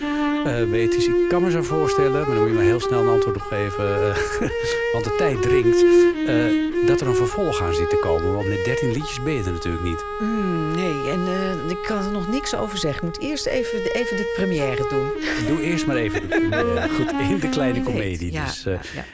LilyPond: \new Staff \with { instrumentName = "viola" } { \time 4/4 \tempo 4 = 107 d'4 f'2 g'4 | gis'8 f'8 g'4 gis'2 | ais'4 gis'8 fis'8 f'4 dis'4 | f'8 fis'8 gis'2 ais'4 |
gis'1~ | gis'1 | ais'2 gis'4 dis'4~ | dis'4 e'8 ais8 dis'8 cis'8 c'4 | }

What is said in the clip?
Beatrice, ik kan me zo voorstellen, maar dan moet je me heel snel een antwoord op geven. eh, want de tijd dringt. eh, dat er een vervolg aan zit te komen. Want met 13 liedjes ben je er natuurlijk niet. Mm, nee, en ik kan er nog niks over zeggen. Ik moet eerst even, de- even de première doen. Doe eerst maar even de première. Goed, in de kleine ja, dus ja, ja.